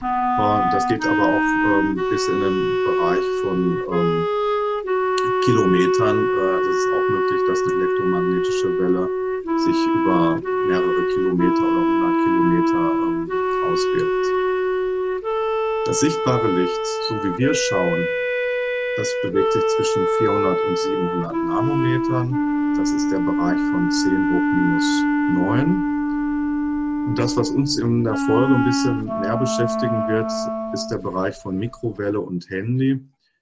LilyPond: \new Staff \with { instrumentName = "clarinet" } { \time 4/4 \tempo 4 = 62 b4 dis'4 fis'2 | gis'4 fis'2.~ | fis'4.~ fis'16 e'4 fis'4 e'16~ | e'4.~ e'16 fis'2 a'16~ |
a'2 b'2 | a'2 e'4 d'4~ | d'1~ | d'4 cis'4 a2 | }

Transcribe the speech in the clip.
Und das geht aber auch ähm, bis in den Bereich von ähm, Kilometern. Äh, es ist auch möglich, dass eine elektromagnetische Welle sich über mehrere Kilometer oder 100 Kilometer ähm, auswirkt. Das sichtbare Licht, so wie wir schauen, das bewegt sich zwischen 400 und 700 Nanometern. Das ist der Bereich von 10 hoch minus 9. Und das, was uns in der Folge ein bisschen mehr beschäftigen wird, ist der Bereich von Mikrowelle und Handy.